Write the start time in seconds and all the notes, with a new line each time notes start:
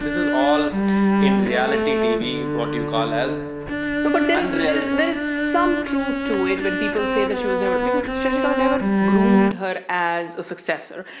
0.00 D4
0.72 G3
1.48 A3
2.21 D3
3.68 D4
4.40 C#4
5.13 D4
5.85 C#4
6.60 D4
6.96 C4
7.30 B3
8.06 C4
8.80 G3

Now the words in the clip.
This is all in reality TV, what you call as No, but there is, there is, there is some truth to it when people say that she was never because Shashikala never groomed her as a successor.